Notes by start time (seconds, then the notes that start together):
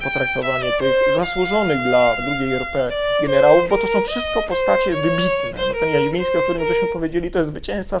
0.00 G5
0.42 E5
0.62 D5
0.80 C5
1.22 F5
2.90 D5
3.26 C5
3.70 A#4
4.07 D#5
4.50 C5
4.91 C#5
5.57 C5
5.73 A#4
6.18 C5
6.58 A#4